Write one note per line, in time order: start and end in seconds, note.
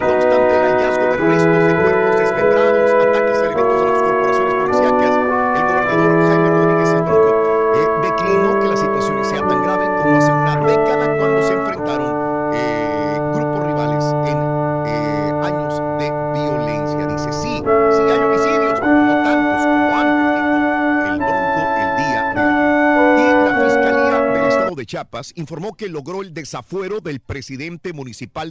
0.00 1.18 B3
0.00 1.17 D#4
0.00 1.18 F#4
0.00 3.52 B4
1.17 1.77 E3
1.17 4.68 E4
1.17 1.76 G#4
1.76 2.36 F#3
1.76 2.35 A4
2.36 3.53 G#3
2.36 3.54 B4
3.53 4.70 A#3
3.53 5.87 F#4
3.53 4.67 C#5
4.67 5.88 B3
4.67 5.27 D4
4.67 7.02 D5
5.29 5.85 F#4
5.85 7.06 E3
5.85 9.37 E4
5.85 7.05 G#4
7.07 8.24 A3
7.07 22.94 A4
7.07 9.39 C#5
8.24 9.41 G3
9.39 10.00 F#3
9.39 11.16 D4
9.39 10.57 D5
10.00 10.59 D3
10.60 11.76 A3
10.60 11.76 E5
11.16 11.75 C#4
11.76 17.64 D3
11.76 17.63 D4
11.76 17.64 F#5
17.63 18.81 A3
17.63 18.80 C#4
17.63 18.82 E5
18.82 21.17 D4
18.82 21.17 F#5
21.17 22.35 C#4
21.17 22.33 E4
21.17 22.35 A5
22.33 23.50 D4
22.33 23.53 D4
22.33 24.11 F#5
22.94 23.53 B4
23.50 24.69 A#3
23.50 24.67 C#4
23.50 24.69 C#5
24.11 24.69 E5